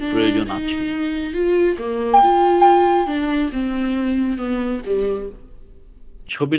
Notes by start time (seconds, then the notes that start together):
0.00 D4
0.47 D#4
1.33 F4
1.78 A#3
2.23 F4
3.06 D4
3.52 C4
4.37 B3
4.85 G3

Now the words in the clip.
প্রয়োজন আছে। ছবি